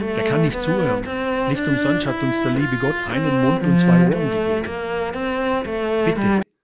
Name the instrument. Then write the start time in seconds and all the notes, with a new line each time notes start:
cello
0.00 A3
0.52 B3
1.05 C4
1.55 D4
2.05 E4
2.59 F4
3.12 C4
3.60 F3
4.13 A3
4.65 A#3
5.13 C4
5.65 A3
6.16 G3